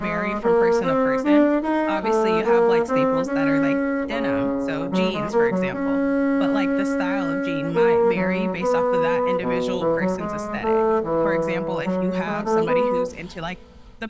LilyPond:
\new Staff \with { instrumentName = "bassoon" } { \time 4/4 \tempo 4 = 147 gis4 ais4 c'4 d'4 | dis'4 a4 ais4 c'4 | cis'2 cis2 | fis8 gis8 ais8 fis8 cis'2~ |
cis'2. ais4 | fis4 b2 b,4 | e8 fis8 gis4 a4 e4~ | e4 fis4 gis8 a8 b4 | }